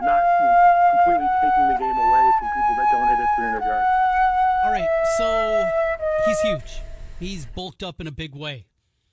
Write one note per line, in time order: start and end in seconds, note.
0.00 1.17 F5
1.17 1.77 F#5
1.80 2.39 A5
2.39 3.58 G#5
3.58 4.78 F#5
4.78 5.98 E5
5.98 6.58 D#5